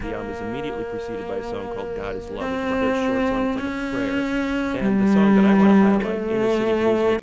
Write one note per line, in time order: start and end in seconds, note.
0.01 2.40 A#3
2.40 3.58 C4
3.58 4.78 C#4
4.80 6.00 G3
6.03 7.19 A3